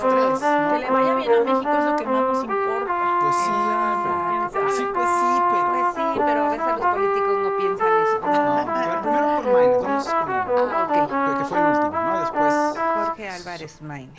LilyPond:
\new Staff \with { instrumentName = "trombone" } { \time 4/4 \tempo 4 = 146 c'4 d'4 c'4 ais8 c'8 | d'4 c'4 g'4 f'4~ | f'2. g'4 | f'2~ f'8 e'8 d'4 |
e'8 f'8 g'2 a'4 | d'4 e'4 d'4 b4 | cis'8 e'8 fis'8 b8 e'8 d'8 cis'4 | d'4 e'4 d'4 e'4 | }